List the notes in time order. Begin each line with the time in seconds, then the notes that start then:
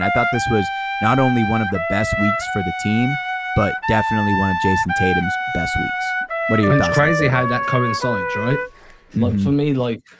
0.00 F5
0.33 G5
1.74 E5
2.40 F#5
3.82 A5
4.88 G5
5.22 F#5
6.29 E5
6.62 D5
7.32 C#5
8.00 B4